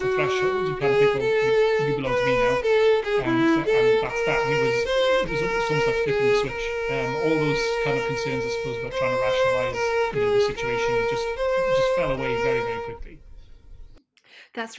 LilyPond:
\new Staff \with { instrumentName = "violin" } { \time 4/4 \tempo 4 = 148 fis'2 gis'4 a'4~ | a'4 b'4. a'4 gis'8 | e'4 a'4 ais'2 | c''4 ais'2 gis'4 |
ais'1~ | ais'2 c''2 | ais'4 gis'4 ais'2 | c''2 ais'2 | }